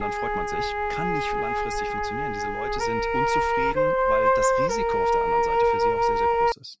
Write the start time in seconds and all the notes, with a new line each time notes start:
0.00 G#4
2.79 A#4
3.75 C5
4.69 A#4